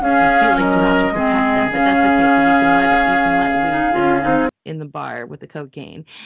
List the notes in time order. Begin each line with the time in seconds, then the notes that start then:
0.00 C#4 G#4 F5
0.57 F#3 A#4 D#5
1.11 G#3 C4 G#4
1.71 C#3 C#4 F5
3.69 D#4
3.91 C#4 F4
4.20 C4 D#4